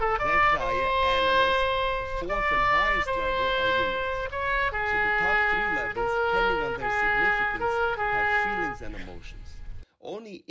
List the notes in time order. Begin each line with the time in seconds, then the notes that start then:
0.00 A4
0.19 D5
0.59 C5
2.28 D5
3.06 C5
4.31 C#5
4.72 G#4
5.96 A#4
6.81 G#4
7.59 A#4
7.97 G#4